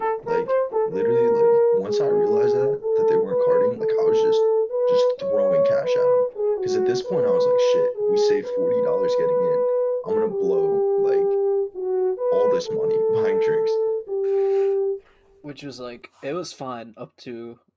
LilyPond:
\new Staff \with { instrumentName = "horn" } { \time 4/4 \tempo 4 = 128 a'8 ais'8 c''8 a'8 ais'2 | gis'2 a'4 b'4 | a'2 b'4 cis''4~ | cis''8 b'4 gis'8 fis'4 b'4~ |
b'4 gis'4 b'2~ | b'4. a'8 g'2~ | g'4 fis'4 b'4 a'4~ | a'2 g'2 | }